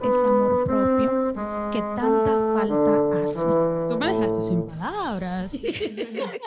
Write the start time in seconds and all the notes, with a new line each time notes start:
0.00 B3
0.66 C4
1.35 G#3
2.00 A3
2.67 D3
3.34 E3
4.00 A2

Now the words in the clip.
ese amor propio que tanta falta hace. Tú me dejaste sin palabras.